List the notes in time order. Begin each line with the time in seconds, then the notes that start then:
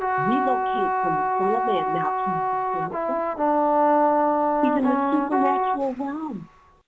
0.00 F#4
2.92 E4
3.37 D4
4.83 C#4
5.31 F#4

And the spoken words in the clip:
relocate from the Son of Man. Now he's the Son of God. He's in the supernatural realm.